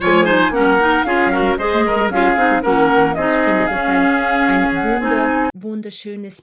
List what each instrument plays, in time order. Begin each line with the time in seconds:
0.00 bassoon F3, clarinet F4, oboe C#5, flute G#5
0.24 clarinet D#4, oboe C5
0.50 bassoon A#3, clarinet C#4, oboe A#4, flute F#5
0.79 clarinet D#4
1.03 bassoon C#4, clarinet F4, oboe G#4, flute F5
1.31 clarinet F#4, oboe A#4
1.57 bassoon G#3, clarinet G#4, oboe C5, flute D#5
1.86 oboe A#4
2.10 bassoon C#4, clarinet F4, oboe G#4, flute F5
2.36 bassoon C4, clarinet D#4
2.61 bassoon A#3, clarinet C#4, oboe A#4, flute F#5
3.14 bassoon C4, clarinet D#4, oboe G#4, flute D#5
3.66 bassoon C#4, clarinet C#4, flute F5
4.74 flute F#5
5.00 bassoon C4, clarinet D#4, flute G#5